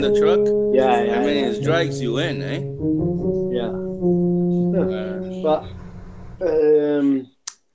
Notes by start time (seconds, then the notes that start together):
0.00 G#3
1.60 C#3
2.79 D#3
3.00 F3
3.21 F#3
4.00 F3
4.79 F#3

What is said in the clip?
the truck. yeah, yeah, I mean, yeah, it yeah. drags you in, eh? yeah. Uh, Well, um,